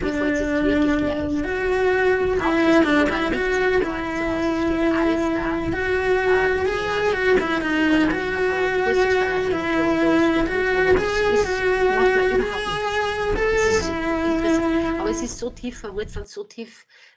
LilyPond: \new Staff \with { instrumentName = "cello" } { \time 4/4 \tempo 4 = 126 d'2. fis'4~ | fis'4 e'4 d'8 e'8 fis'4 | e'1 | fis'2 gis'4 fis'8 e'8 |
dis'4 fis'2. | e'2 fis'4 gis'4 | fis'2 gis'2 | a'4 e'2. | }